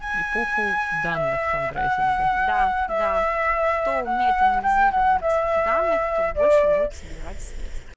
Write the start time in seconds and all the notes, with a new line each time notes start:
0.00 G#5
1.14 E5
1.74 F#5
2.88 E5
4.04 F#5
4.62 G5
4.90 F#5
5.21 E5
6.34 D5